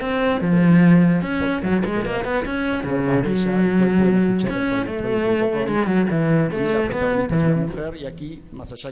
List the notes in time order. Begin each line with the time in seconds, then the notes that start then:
0.00 C4
0.40 F3
1.21 C#4
1.62 F#3
1.85 G#3
2.05 A#3
2.24 B3
2.45 C#4
2.83 C#3
3.24 F#3
4.49 C#4
4.86 A3
5.67 G#3
5.86 F#3
6.10 E3
6.50 A3
6.91 B3
7.29 E3